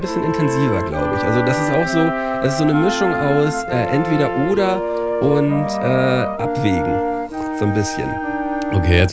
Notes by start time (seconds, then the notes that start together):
0.00 A3 E4 A4 C5
0.91 B3 D4 G4 D5
1.81 C4 E5
2.71 A3 F4 F5
3.66 F3 F4 A4
4.55 A#3 A#4 D5
5.46 G3 A#3 D#5
6.37 A#3 D4 F5
7.29 D#4 G5
8.21 D4